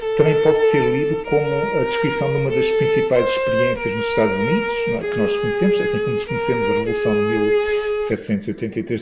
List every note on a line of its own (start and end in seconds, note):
0.00 1.24 A4
1.24 2.49 A#4
2.49 3.11 A4
3.14 3.75 C5
3.75 5.00 A#4
5.01 6.26 G#4
6.26 6.86 A#4
6.86 8.11 G#4